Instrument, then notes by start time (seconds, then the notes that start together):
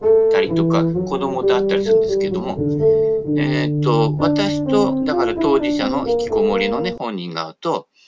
tuba
0.01 A3
0.48 E3
0.93 F#3
1.41 G3
1.85 A3
2.08 G3
2.30 F#3
2.57 D3
2.79 A3
3.24 D3
4.19 D4
4.65 C4
5.11 F4
5.36 E4
5.59 D4
5.79 C4
6.05 A#3
6.29 A3
6.50 A#3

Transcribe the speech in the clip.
たりとか、子供と会ったりするんですけども、えー、っと、私と、だから当事者の引きこもりのね、本人が会うと、